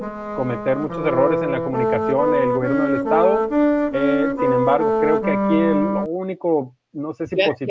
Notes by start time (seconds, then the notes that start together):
0.00 G#3
0.88 E3
1.72 A3
2.15 B3
2.61 C#4
3.04 A3
3.49 D4
3.91 C#4
4.36 B3
4.77 A3
5.21 G3